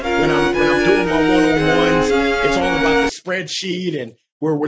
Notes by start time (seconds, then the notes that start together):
0.00 C#4 F4 A#4 F5
0.28 F#5
0.53 D4 B4 G#5
0.79 A#4
1.04 D#4 F#5
1.55 C4 G#4
2.09 C#4 F5
2.59 A#3 A#4 F#5